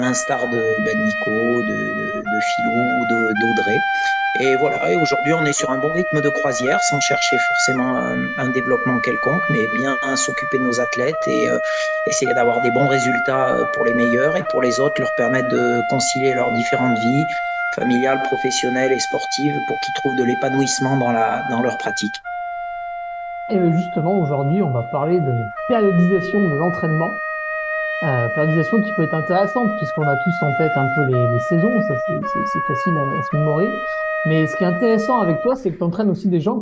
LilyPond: \new Staff \with { instrumentName = "trumpet" } { \time 4/4 \tempo 4 = 54 dis''2 f''4 g''4 | f''4 dis''4 f''4 d''4~ | d''2 dis''4 f''4 | d''4 dis''4 f''2 |
g''1 | f''2. dis''4~ | dis''2. f''4 | dis''4 cis''4 dis''2 | }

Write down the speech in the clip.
l'instar de, ben, Nico, de, de, de d'Audrey. Et voilà, et aujourd'hui on est sur un bon rythme de croisière sans chercher forcément un, développement quelconque, mais bien s'occuper de nos athlètes et essayer d'avoir des bons résultats pour les meilleurs et pour les autres leur permettre de concilier leurs différentes vies, familiale, professionnelle et sportive pour qu'ils trouvent de l'épanouissement dans, dans leur pratique. Et justement, aujourd'hui, on va parler de périodisation de l'entraînement. Euh, périodisation qui peut être intéressante puisqu'on a tous en tête un peu les, saisons, ça c'est facile à, se mémorer. Mais ce qui est intéressant avec toi, c'est que tu entraînes aussi des gens